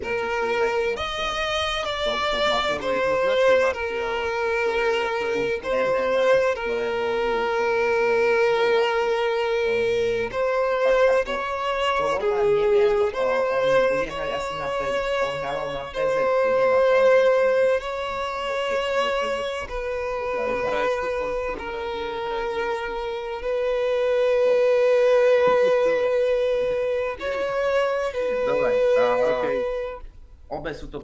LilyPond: \new Staff \with { instrumentName = "violin" } { \time 4/4 \tempo 4 = 64 ais'4 dis''4 d''4 c''4 | ais'2 c''4 ais'4~ | ais'2. c''4 | cis''4 gis'4 c''4 cis''4~ |
cis''4 c''2 cis''4~ | cis''4 b'2 ais'4~ | ais'4 b'2.~ | b'4 cis''4 b'2 | }